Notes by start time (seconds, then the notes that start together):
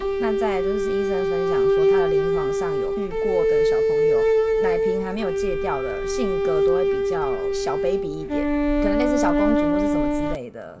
0.00 G4
3.10 A4
5.18 G4
8.28 D4